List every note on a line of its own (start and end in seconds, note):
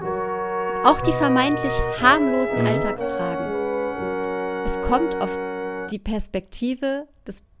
0.00 1.01 F#3
0.00 1.97 F#4
0.00 0.97 A#4
0.00 1.03 C#5
0.97 2.00 B2
0.97 1.47 B4
0.97 1.98 D#5
1.50 1.98 A#4
1.98 2.49 C#4
1.98 2.48 E4
1.98 2.96 G#4
1.98 2.96 E5
2.48 2.97 B3
2.48 2.97 D#4
2.97 3.44 A#3
2.97 5.92 C#4
2.97 3.47 C#5
2.97 5.92 F#5
3.44 3.93 G#3
3.51 3.94 B4
3.94 5.92 F#3
3.94 5.91 A#4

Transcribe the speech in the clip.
auch die vermeintlich harmlosen Mhm. Alltagsfragen, es kommt auf die Perspektive des,